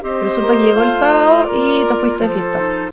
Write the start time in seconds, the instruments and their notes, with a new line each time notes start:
0.00 bassoon C4, clarinet G4, oboe C5, flute D#5
0.41 bassoon A#3
0.74 bassoon A3, clarinet F4, flute F5
1.11 flute D#5
1.44 bassoon A#3, oboe A#4, flute D5
2.19 bassoon F3, oboe A4, flute C5
2.54 clarinet D#4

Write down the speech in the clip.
Y resulta que llegó el sábado y te fuiste de fiesta.